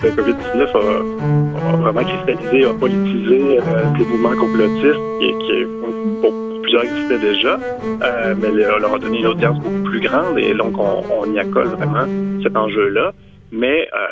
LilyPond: \new Staff \with { instrumentName = "double bass" } { \time 4/4 \tempo 4 = 150 d'8 cis'8 b4 a4 d4 | e4 fis4 b8 a8 g4~ | g8 fis8 e8 d8 a2~ | a1~ |
a4 d'4. c'8 b8 a8 | b8 g8 a8 b8 c'8 a8 f8 d8 | g4 c'8 b8 a8 g8 fis8 gis8 | a8 g8 fis8 d8 g2 | }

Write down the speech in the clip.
de COVID-19 a, vraiment cristallisé, a politisé euh, des mouvements complotistes qui, qui mhm. pour, plusieurs existaient déjà, mais leur a donné une audience beaucoup plus grande et donc on, on y accole vraiment cet enjeu-là, mais